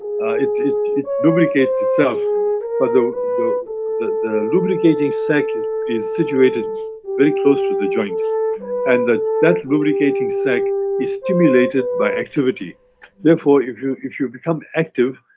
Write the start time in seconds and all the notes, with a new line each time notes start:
0.00 G#4
1.03 C#5
1.57 C5
2.08 G#4
2.60 A#4
3.12 B4
3.66 A4
7.03 G4
8.07 A4
8.60 B4
9.10 A4
9.66 G4
11.22 C5
11.75 B4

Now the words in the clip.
uh, it, it it lubricates itself, but the the the, the lubricating sac is, is situated very close to the joint, and that that lubricating sac is stimulated by activity. Therefore, if you if you become active